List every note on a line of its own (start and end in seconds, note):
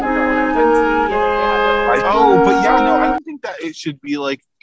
0.00 0.55 C4
0.00 1.07 D#4
0.00 0.53 G#4
0.00 2.12 G#5
0.55 1.07 A#3
0.55 1.08 A#4
1.07 2.13 G#3
1.07 2.12 G#4
1.07 2.13 C5
2.12 2.63 A#3
2.12 2.64 C#4
2.12 3.18 A#4
2.12 3.18 F#5
2.63 3.15 C4
2.63 3.16 D#4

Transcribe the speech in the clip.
like their own identity and like they have their own. I- oh, but yeah, no, I don't think that it should be like,